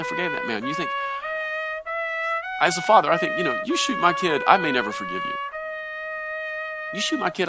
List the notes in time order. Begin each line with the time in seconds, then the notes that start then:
0.00 B4
0.61 C#5
1.21 D#5
1.85 E5
2.42 F#5
3.06 D#5
3.69 C#5
4.28 B4
4.89 C#5
5.52 D#5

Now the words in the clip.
they forgave that man. You think, as a father, I think, you know, you shoot my kid, I may never forgive you. You shoot my kid,